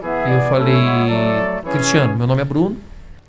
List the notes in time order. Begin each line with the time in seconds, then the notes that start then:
0.00 E3 B3 G#4 E5
0.28 D5
0.54 A3 C#4 E4 C#5
0.80 G#3 B3
1.07 F#3 A3 A4 D5
1.62 E3 C#4 G#4 C#5